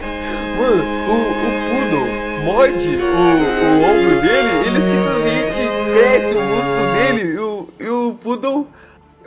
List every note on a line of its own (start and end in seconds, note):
0.00 2.98 G#3
0.00 2.54 D#4
0.00 2.96 C5
0.00 2.96 G#5
2.55 3.39 F4
2.98 3.37 A#3
2.98 3.38 C#5
2.98 3.81 F#5
3.37 3.80 C4
3.37 3.79 D#4
3.37 4.23 G#4
3.79 4.23 C#4
3.79 4.22 F4
3.79 4.64 F5
4.23 4.64 A#3
4.23 4.46 F#4
4.23 5.50 C#5
4.48 4.67 G#4
4.64 5.05 F#3
4.64 5.51 A#4
4.64 6.33 D#5
5.05 5.48 D#3
5.50 6.34 G#3
5.50 7.18 G#4
5.50 6.35 C5
6.34 7.18 C#3
6.34 7.18 C#5
6.34 7.18 F5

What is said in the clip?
Mano, o, o Poodle morde o, o ombro dele, ele simplesmente cresce o músculo dele e o, e o Poodle.